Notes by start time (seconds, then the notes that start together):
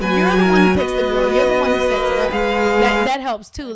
0.00 F#3 F#4 B4 G#5
0.40 A#4
0.76 B3 B4 D#5
1.90 A#3
2.29 G#3 G#4 F5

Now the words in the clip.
You're the one who picks the girl. You're the one who sets it up. Yeah. That that helps too.